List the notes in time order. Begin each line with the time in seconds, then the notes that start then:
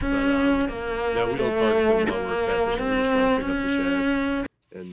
0.01 C#4
0.69 A#3
1.38 A3
2.09 A#3
2.78 C4
3.41 C#4